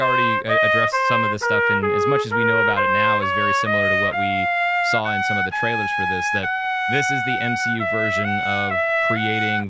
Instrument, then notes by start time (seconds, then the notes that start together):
trumpet
0.00 C5
0.47 D#5
0.92 C5
1.41 A#4
1.82 G#4
2.30 A#4
2.76 C5
3.21 C#5
3.65 D#5
4.12 F5
5.04 F#5
5.51 G#5
6.42 F#5
7.79 E5
8.24 F#5
8.70 E5
9.15 F#5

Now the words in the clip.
already uh, addressed some of this stuff, and as much as we know about it now, is very similar to what we saw in some of the trailers for this. That this is the MCU version of creating